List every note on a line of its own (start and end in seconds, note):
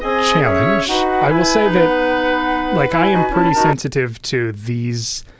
0.00 0.43 C4
0.00 0.85 G#4
0.00 0.43 D#5
0.00 0.43 G#5
0.43 0.85 C#4
0.43 0.87 C#5
0.43 0.85 E5
0.85 1.30 D#4
0.85 1.27 F#4
0.85 3.52 B4
0.85 1.28 F#5
1.28 1.60 E4
1.28 1.72 E4
1.28 1.71 G#5
1.61 2.87 D#4
1.72 2.89 B3
1.72 2.90 F#5
2.87 3.08 E4
2.87 3.10 E4
2.87 3.33 G#5
3.10 3.30 D#4
3.10 3.30 F#4
3.30 3.51 C#4
3.30 3.51 E4
3.30 3.73 A5
3.52 3.73 D#4
3.52 3.73 F#4
3.52 3.73 A#4